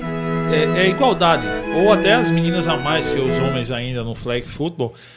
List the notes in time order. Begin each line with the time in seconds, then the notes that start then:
0.00 E3 B3 G#4 E5
1.22 B3 D#4 B4 F#5
1.43 A3
1.62 G#3 E4 G#5
1.82 F#3
2.03 E3
2.43 B3 F#5
2.62 F#4
2.83 B2 D#4 B4
3.03 A4
3.21 E3 B3 G#4 E5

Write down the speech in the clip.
é, é igualdade. Ou até as meninas a mais que os homens ainda no flag football.